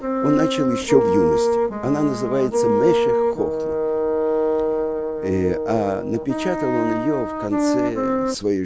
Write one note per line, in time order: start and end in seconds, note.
0.00 0.83 C4
0.87 1.69 A#3
1.69 2.51 G#3
2.51 3.34 A#3
3.34 6.26 D#3
6.28 7.50 D#4
7.50 7.91 D4
7.94 8.34 C4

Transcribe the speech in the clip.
он начал еще в юности. Она называется Мешех Хохма. Э, а напечатал он ее в конце своей